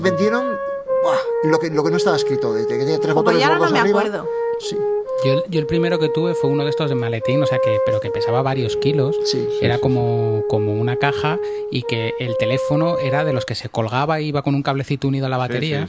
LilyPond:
\new Staff \with { instrumentName = "horn" } { \time 4/4 \tempo 4 = 142 cis''2 c''4 ais'4 | gis'1~ | gis'2 ais'4 gis'4 | c''4 ais'2.~ |
ais'4 c''2 ais'4 | gis'1~ | gis'1 | ais'4 c''2. | }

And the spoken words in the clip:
vendieron buah, lo, que, lo que no estaba escrito, de que tenía tres Pues botones ya ahora no me arriba. acuerdo. Sí. Yo, el- yo el primero que tuve fue uno de estos de maletín, o sea que, pero que pesaba varios kilos. Sí. Sí, era sí, como, como una caja y que el teléfono era de los que se colgaba y iba con un cablecito unido a la batería.